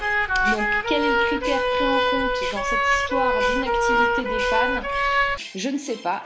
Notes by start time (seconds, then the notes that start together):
0.00 G#4
0.28 F#4
0.57 G#4
0.84 A#4
1.41 B4
2.55 C#5
3.09 B4
3.65 A#4
4.24 B4
4.82 C#5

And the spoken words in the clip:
Donc quel est le critère pris en compte dans cette histoire d'inactivité des fans? Je ne sais pas.